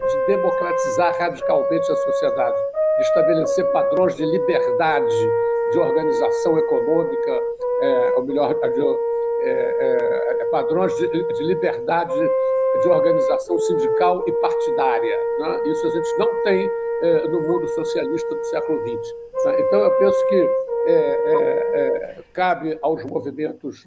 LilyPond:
\new Staff \with { instrumentName = "horn" } { \time 4/4 \tempo 4 = 87 c''2 cis''2 | dis''4 cis''4 b'4 ais'4~ | ais'2. b'4 | ais'1~ |
ais'4. c''2 a'8~ | a'8 ais'2.~ ais'8~ | ais'1 | c''2 ais'2 | }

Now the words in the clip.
de democratizar radicalmente a sociedade, de estabelecer padrões de liberdade, de organização econômica, é, ou melhor, de é, é, é, padrões de, de, liberdade de organização sindical e partidária. Né? Isso a gente não tem é, no mundo socialista do século XX. Né? Então, eu penso que é, cabe aos movimentos